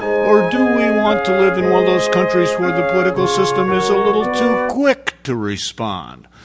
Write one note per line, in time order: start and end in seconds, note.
0.00 0.52 G#3
0.00 0.53 D#4
0.00 0.52 C5
0.00 1.05 G#5
0.52 1.05 C4
0.52 3.17 G#4
0.52 1.05 D#5
1.05 1.59 C#4
1.05 1.59 C#5
1.05 1.57 F5
1.59 2.64 G#3
1.59 2.62 C5
1.59 2.61 D#5
2.61 3.15 C#4
2.61 3.14 C#5
2.61 3.14 F5
3.14 3.68 C#3
3.14 3.67 F4
3.14 3.66 G#4
3.14 4.19 C#5
3.66 4.22 F#3
3.66 4.72 F#4
3.66 4.18 A#4
4.19 4.73 B3
4.19 4.71 D5
4.25 4.73 B4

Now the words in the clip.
Or do we want to live in one of those countries where the political system is a little too quick to respond?